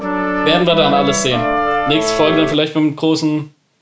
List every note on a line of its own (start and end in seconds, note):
0.00 0.65 F#3
0.00 0.64 D4
0.00 0.64 A4
0.00 0.63 D5
0.66 1.29 E3
0.66 1.26 G3
0.66 0.94 B4
0.66 1.29 E5
0.94 1.26 C#5
1.26 1.93 D3
1.26 1.58 A3
1.26 1.92 D5
1.26 1.93 F5
1.63 2.22 A4
1.92 2.54 A2
1.92 2.54 C#5
1.92 2.54 E5
2.22 2.53 G4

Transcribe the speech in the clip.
Werden wir dann alles sehen. Nächste Folge dann vielleicht mit einem großen